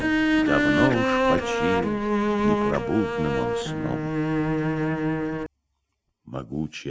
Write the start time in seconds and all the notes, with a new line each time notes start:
0.00 D#4
0.46 D4
0.93 C4
1.38 A#3
1.83 G#3
2.75 A#3
3.65 D#3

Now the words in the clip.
Давно уж почил непробудным он сном. Могучий